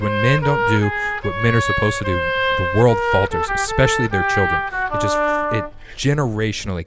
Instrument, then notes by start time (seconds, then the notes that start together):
oboe
0.00 C5
0.41 A#4
0.80 G#4
1.23 C#5
2.03 C5
2.87 A#4
3.31 A4
3.47 G4
3.67 A4
4.11 G4
4.71 F#4
4.89 D4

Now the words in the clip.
when men don't do what men are supposed to do the world falters especially their children. It just it generationally